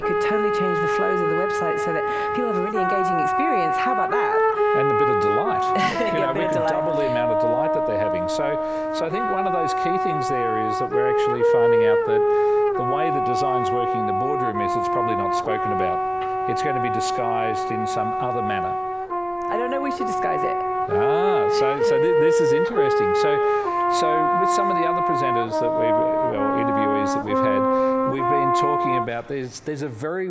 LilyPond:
\new Staff \with { instrumentName = "trombone" } { \time 4/4 \tempo 4 = 66 gis'2. fis'4~ | fis'8 gis'16 a'16 gis'4 fis'8 e'8 dis'4~ | dis'2 fis'2 | gis'8 ais'8. gis'8. fis'2 |
f'4 fis'2.~ | fis'4 f'4 fis'4 gis'4 | ais'4 gis'4 f'2 | dis'4 cis'4 c'4 f'4 | }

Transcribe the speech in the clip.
could totally change the flows of the website so that people have a really engaging experience. How about that? And a bit of delight. You know, we could double the amount of delight that they're having. So, so I think one of those key things there is that we're actually finding out that the way that design's working in the boardroom is it's probably not spoken about. It's going to be disguised in some other manner. I don't know we should disguise it. Ah, so, so th- this is interesting. So, so with some of the other presenters that we've, or interviewees that we've had, we've been talking about there's, there's a very